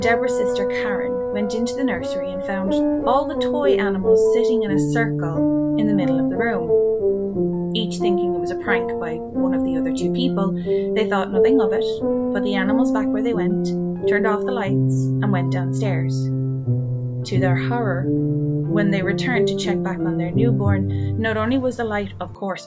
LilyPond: \new Staff \with { instrumentName = "tuba" } { \time 4/4 \tempo 4 = 90 b2. cis'4 | d'8 cis'8 b8 g8 a4 d4 | d'4 c'8 ais8 a8 g8 f4 | f'4 ais4 c'4 f4 |
g4 a4 b4 c'4 | f4 g4 c2~ | c4 b,4 c4 d4 | e8 f8 g8 f8 e8 c8 g,4 | }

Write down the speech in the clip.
Deborah's sister Karen went into the nursery and found all the toy animals sitting in a circle in the middle of the room. Each thinking it was a prank by one of the other two people, they thought nothing of it, put the animals back where they went, turned off the lights, and went downstairs. To their horror, when they returned to check back on their newborn, not only was the light, of course,